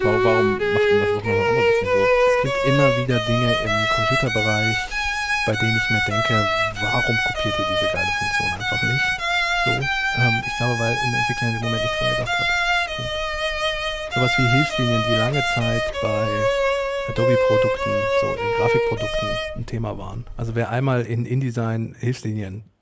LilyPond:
\new Staff \with { instrumentName = "violin" } { \time 4/4 \tempo 4 = 98 fis'4 gis'4 ais'4 b'4 | cis''4 dis''4 e''4 fis''4 | gis''4 fis''4 e''4 fis''4 | dis''4 gis''4 fis''4 f''4 |
g''4 gis''2 dis''4 | f''4 dis''2 f''4 | dis''4 f''8 dis''8 cis''2 | c''4 cis''4 ais'4 dis''4 | }